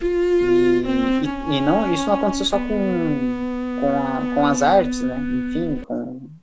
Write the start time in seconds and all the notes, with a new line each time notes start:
0.01 F4
0.84 C4
1.24 C#4
2.52 B3